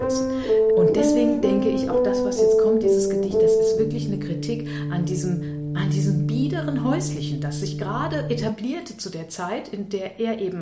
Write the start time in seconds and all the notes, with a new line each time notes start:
0.00 C4
0.47 A3
0.96 D4
1.42 C4
1.90 B3
2.36 A3
2.82 G3
3.32 A3
3.77 D3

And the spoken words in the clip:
wissen. Und deswegen denke ich, auch das, was jetzt kommt, dieses Gedicht, das ist wirklich eine Kritik an diesem an diesem biederen Häuslichen, das sich gerade etablierte zu der Zeit, in der er eben